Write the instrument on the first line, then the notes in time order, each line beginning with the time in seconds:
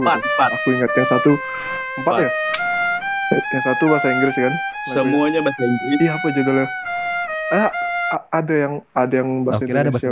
trumpet
0.01 C5
0.21 D5
0.41 D#5
0.86 D5
1.27 C5
2.14 D#5
2.57 F5
3.00 G5
3.43 G#5
3.86 F5
4.29 G5
4.72 G#5
5.58 F#5
6.85 F5
7.27 D#5
7.72 F5